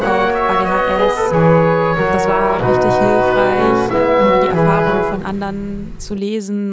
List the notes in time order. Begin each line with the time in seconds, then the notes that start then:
0.00 A#3 F#4 C#5 F#5
0.33 E5
0.64 B3 D#5
0.97 G#4 B4
1.16 A4
1.31 E3 G#4 C#5
1.96 F#3 F#4 A#4
2.27 E4
2.60 B2 D#4 F#4 B4
3.24 B3
3.56 A3 C#4
3.88 G#3 B3 E4 E5
4.20 F#3 F#4
4.51 E3 E4 G#4 B4
4.85 F#3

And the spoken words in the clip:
auf ADHS, das war richtig hilfreich, irgendwie die Erfahrungen von anderen zu lesen